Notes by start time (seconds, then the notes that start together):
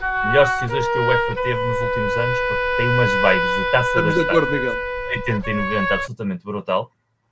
0.00 F#4
0.69 A#4
1.35 B4
5.43 C#5